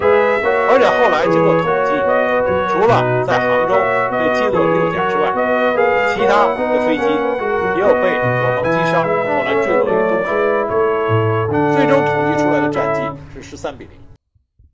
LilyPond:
<<
  \new Staff \with { instrumentName = "trumpet" } { \time 4/4 \tempo 4 = 146 e''2 dis''4 cis''4~ | cis''4 dis''4 cis''4 b'4 | dis''4 e''4 dis''4 cis''4~ | cis''4 dis''4 f''4 fis''4~ |
fis''2. dis''4~ | dis''4 gis''4 e''2 | d''2 cis''2 | fis''2. e''4 | }
  \new Staff \with { instrumentName = "horn" } { \time 4/4 b'4 cis''4. b'4. | cis''4. b'4 ais'8 fis'4 | b'4 cis''4 b'2 | ais'4 b'2 cis''4 |
b'4 cis''8 b'8 ais'4 b'4~ | b'2. cis''4~ | cis''4 b'4 a'2~ | a'1 | }
  \new Staff \with { instrumentName = "trombone" } { \time 4/4 gis'4 fis'2 gis'4 | fis'2. dis'4 | fis'2. gis'4 | fis'2 gis'4 fis'8 e'8 |
dis'4 cis'4 fis'2~ | fis'4 e'4. d'8 cis'8 b8 | a4 e'2. | d'2. e'4 | }
  \new Staff \with { instrumentName = "tuba" } { \time 4/4 gis4 ais4 b4 e4 | ais4 b4 fis4 b,4 | b4 ais4 b4 e4 | fis4 b4 ais8 gis8 ais4 |
b4 ais4 gis8 fis8 b4 | b,4 e4 gis4 a8 gis8 | fis4 gis4 a4 a,4 | d2 d'4 cis'4 | }
>>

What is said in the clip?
而且后来经过统计，除了在杭州被击落了六架之外，其他的飞机也有被我方击伤，后来坠落于东海。最终统计出来的战绩是十三比零。